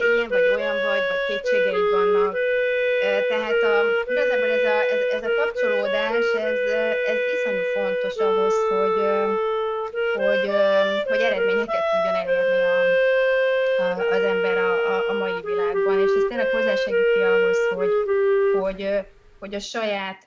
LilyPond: \new Staff \with { instrumentName = "clarinet" } { \time 4/4 \tempo 4 = 103 ais'8 b'8 cis''4. b'8 gis'4 | b'2 ais'4 b'4~ | b'4 ais'8 b'8 cis''8 ais'8 b'4~ | b'2 a'2~ |
a'4 ais'8 c''8 d''4 c''8 ais'8 | e''4 c''2. | ais'2~ ais'8 gis'8 g'4 | c''4 ais'4. gis'8 g'4 | }